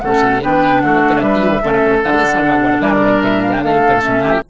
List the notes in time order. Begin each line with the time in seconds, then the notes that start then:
0.00 A3 C#4 A4 F#5
0.41 B3 D4 B4 G5
0.81 A3 F#4 F#5
1.18 G3 B4 E5
1.62 A3 C#4 A4
2.02 D3 D4 F#5
2.80 G3 A#4 D5
3.22 E5
3.42 F5
3.52 G5
3.62 A3 A4 F5
4.00 C#4 E5
4.23 G4